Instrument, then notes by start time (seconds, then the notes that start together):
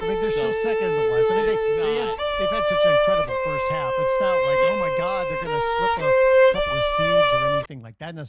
violin
0.00 A4
2.18 D5
3.27 C5
5.45 A#4
6.00 C5
6.54 D5